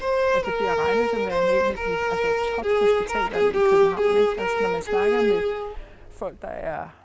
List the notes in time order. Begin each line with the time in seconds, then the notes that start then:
0.00 C5
0.42 A#4
1.29 C5
1.76 A#4
2.62 G#4
3.08 A#4
3.33 G#4
3.53 G4
3.96 G#4
4.37 A#4
4.86 G#4